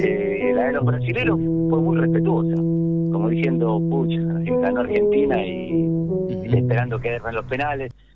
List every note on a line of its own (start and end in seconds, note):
0.00 0.40 F#3
0.40 0.80 B3
0.80 1.21 B2
1.23 4.47 E3
4.47 4.87 B3
4.88 5.28 G#3
5.29 5.68 F#3
5.68 6.08 E3
6.08 6.48 F#3
6.50 6.91 B2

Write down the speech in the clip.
Eh, la de los brasileros fue muy respetuosa, como diciendo, pucha, ganó Argentina y está esperando que erren los penales.